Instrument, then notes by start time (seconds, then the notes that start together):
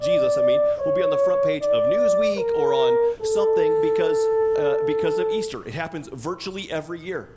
horn
0.00 D5
0.78 C#5
1.60 D5
2.36 A#4
3.19 A4